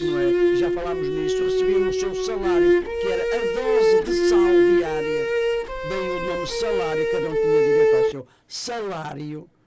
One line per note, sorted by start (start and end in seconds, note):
0.00 0.80 F4
0.82 2.42 F#4
2.42 2.83 F4
2.86 3.63 A#4
3.63 4.03 A4
4.07 4.85 F4
4.85 5.66 A#4
5.67 6.48 C5
6.49 7.30 A#4
7.30 8.12 A4